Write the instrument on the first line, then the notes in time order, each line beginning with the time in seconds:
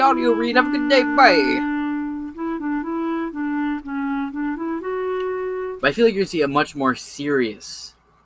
clarinet
0.00 E4
0.49 D4
2.34 E4
2.59 D4
2.82 E4
3.31 D4
3.83 C#4
4.31 D4
4.56 E4
4.80 F#4